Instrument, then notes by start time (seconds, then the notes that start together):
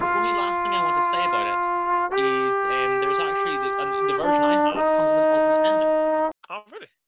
trombone
0.00 F4
2.11 G4
4.22 D4
4.76 D#4